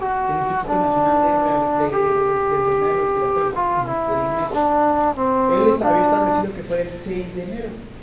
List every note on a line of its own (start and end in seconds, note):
0.00 0.65 F#4
0.67 1.91 D4
1.91 3.53 G4
3.55 3.86 F4
3.86 4.50 E4
4.53 5.15 D4
5.15 5.80 C4
5.82 6.46 D4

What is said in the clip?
el Instituto Nacional de, de, de Enfermedades Respiratorias, el INEP. Él es- había establecido que fuera el 6 de enero.